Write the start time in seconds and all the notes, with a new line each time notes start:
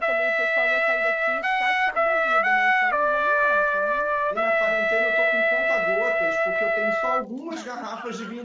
0.01 E5
1.42 F#5
1.95 E5
2.43 F#5
2.91 D5
4.35 E5